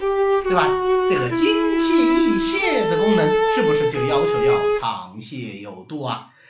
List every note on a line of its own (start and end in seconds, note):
0.00 0.44 G4
0.44 1.30 F#4
1.30 2.61 E4
2.61 3.93 A4
3.93 4.82 G#4